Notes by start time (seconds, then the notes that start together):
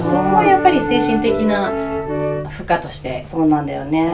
0.00 D3 D4 F#4 D5
0.39 F#3 A4
0.63 E3
0.85 D3 F#5
1.24 G3 B4 E5
1.63 A3 C#4 A4
2.05 D3 F#4 D5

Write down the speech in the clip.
そこはやっぱり精神的な負荷としてそうなんだよね。